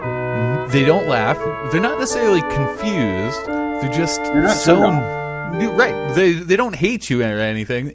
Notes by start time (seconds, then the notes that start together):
0.00 B2 D#4 F#4 B4
0.68 G#3 E4 B4 E5
1.38 A3 A4 C#5
2.09 B3 D4 D5
2.43 G#4
2.74 C#4 E4 A4 E5
3.45 D4 F5
4.81 D3
5.52 G3 A#4 G5